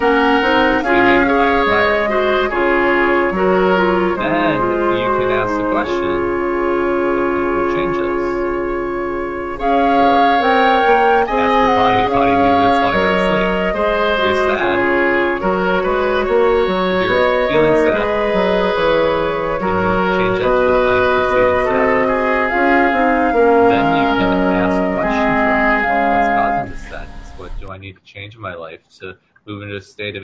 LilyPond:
<<
  \new Staff \with { instrumentName = "flute" } { \time 4/4 \tempo 4 = 72 fis''4 f''4 dis''4 cis''4~ | cis''4 c''2 cis''4~ | cis''2.~ cis''8 f''8~ | f''8 g''4 gis''8 fis''8 f''4 dis''8~ |
dis''4. cis''2~ cis''8~ | cis''8 dis''2 cis''4.~ | cis''8 dis''2~ dis''8 f''4~ | f''4 dis''2 f''4 | }
  \new Staff \with { instrumentName = "oboe" } { \time 4/4 ais'4 gis'8 cis''4 c''8 gis'4 | ais'4 gis'2.~ | gis'2.~ gis'8 cis''8~ | cis''4. dis''4 cis''4.~ |
cis''8 c''4 gis'4 ais'8 b'8 cis''8~ | cis''4. b'2 ais'8~ | ais'8 b'4. a'8 gis'4. | ais'2 gis'2 | }
  \new Staff \with { instrumentName = "clarinet" } { \time 4/4 cis'8 dis'8 f'8 gis'4 fis'8 f'4 | fis'8 f'8 dis'8 f'8 fis'8 dis'8 f'4~ | f'2.~ f'8 gis'8~ | gis'8 ais'4 gis'2 ais'8~ |
ais'8 gis'8 fis'8 f'4 fis'4.~ | fis'4 dis'8 gis'2 fis'8~ | fis'2. f'8 dis'8 | cis'2 c'4 gis4 | }
  \new Staff \with { instrumentName = "bassoon" } { \time 4/4 ais8 c'8 cis'4 gis4 cis4 | fis4 gis2 cis4~ | cis2.~ cis8 cis'8~ | cis'8 c'8 ais8 c'4 cis'4 fis8~ |
fis8 gis4 cis4 fis8 gis8 ais8 | fis8 b8 ais8 gis8 fis8 e4 fis8~ | fis8 b,4 b8 c'4 cis'8 c'8 | ais8 gis8 fis4 gis4 cis4 | }
>>